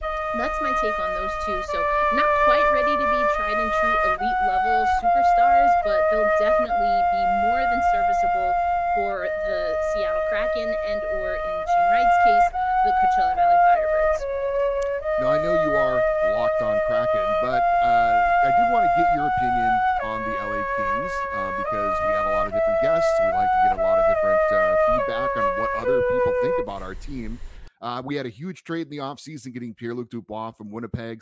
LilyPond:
\new Staff \with { instrumentName = "flute" } { \time 4/4 \tempo 4 = 72 dis''2 d''2 | dis''4 fis''4 f''4 dis''4 | f''2. dis''4~ | dis''2 f''4 fis''4 |
f''8 dis''8 cis''4 dis''2~ | dis''4 f''2 fis''4 | cis''2 dis''4 e''4 | fis''8 e''8 dis''4 cis''4 b'4 | }